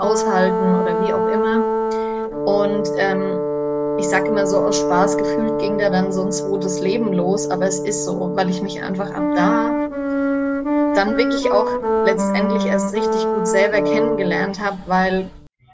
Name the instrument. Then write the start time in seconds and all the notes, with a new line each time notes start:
bassoon
0.00 A3
2.30 D3
9.15 D4
9.89 C#4
10.63 D4
11.05 C#4
11.41 B3
11.81 A3
12.15 G3
12.93 A3
13.71 D3